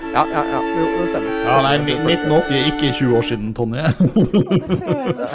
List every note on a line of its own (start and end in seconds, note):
0.00 1.69 C#4
0.00 1.69 E4
0.00 3.39 A4
0.00 1.26 A5
1.26 1.68 G5
1.71 3.40 D4
1.71 3.41 D4
1.71 3.40 F#5